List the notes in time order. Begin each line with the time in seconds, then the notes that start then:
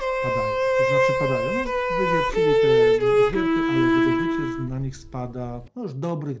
0.00 C5
1.65 B4
2.34 A4
3.00 G#4
3.34 E4